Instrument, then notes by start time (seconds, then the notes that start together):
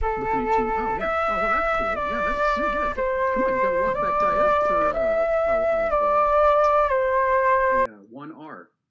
flute
0.01 A4
0.99 E5
1.95 D5
2.96 C5
3.94 D5
4.93 E5
5.90 D5
6.89 C5